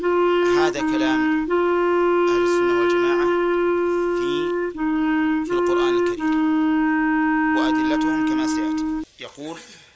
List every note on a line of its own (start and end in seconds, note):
0.00 0.72 F4
0.75 1.47 D#4
1.47 4.72 F4
4.74 5.46 D#4
5.46 6.16 F4
6.16 9.04 D#4